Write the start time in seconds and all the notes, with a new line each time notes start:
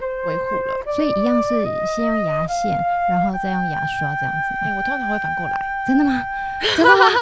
0.00 C5
0.85 D5
1.63 D#5
2.47 F5
3.32 G5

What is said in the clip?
维护了。所以一样是先用牙线，然后再用牙刷这样子哎、吗？我通常会反过来，真的吗？真的吗？